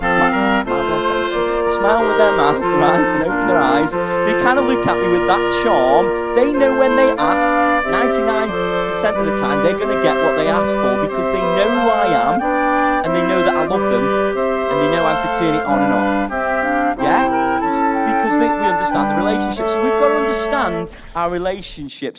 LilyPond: <<
  \new Staff \with { instrumentName = "flute" } { \time 4/4 \tempo 4 = 92 f''4 c''4 d''4 c''4~ | c''4 ais'4 c''4 d''4~ | d''2 c''4 f''4 | e''4 d''2 e''4 |
d''4 e''4 f''4 g''4 | e''4 d''4 e''4 f''4~ | f''4 e''8 f''8 g''4 a''8 g''8 | a''4 g''8 fis''8 e''2 | }
  \new Staff \with { instrumentName = "oboe" } { \time 4/4 a'8 ais'8 c''4. ais'4. | a'4 f'4 a'4 ais'4~ | ais'2 c''4 d''4~ | d''8 c''4. b'4 c''4 |
b'4 c''2 d''4 | c''4 b'4 c''2 | b'4 g'4 c''8 ais'8 a'4~ | a'4 b'4 cis''2 | }
  \new Staff \with { instrumentName = "clarinet" } { \time 4/4 c'4 f'2 g'4 | f'8 dis'8 d'4 f'2~ | f'2~ f'8 e'8 d'4 | g'4 a'4 g'2~ |
g'2 a'4 d'4 | e'8 f'8 g'2 a'4 | d'4 c'8 d'8 e'2 | d'2 a'2 | }
  \new Staff \with { instrumentName = "bassoon" } { \time 4/4 f8 g8 a4 ais4 dis4 | f4 ais,4 f4 ais,4~ | ais,4 ais4 a4 b4 | c'4 f4 g4 c'4 |
g4 c'8 b8 a4 b4 | c'4 g4 c'8 b8 a4 | g4 c'4 c4 cis'4 | d'4 g4 a2 | }
>>